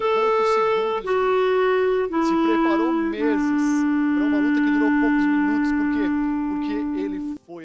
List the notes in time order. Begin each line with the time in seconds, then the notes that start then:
0.00 A4
1.04 F#4
2.09 E4
3.16 D4